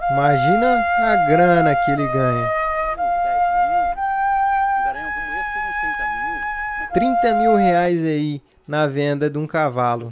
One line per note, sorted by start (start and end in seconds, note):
0.00 1.97 F5
1.97 2.95 D#5
2.96 3.95 F5
3.95 4.92 G5
4.92 6.89 G#5
6.89 7.86 F5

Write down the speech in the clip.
Imagina a grana que ele ganha. Mil, 10 mil. Um garanhão como esse seria uns 30 mil. 30 mil reais aí na venda de um cavalo.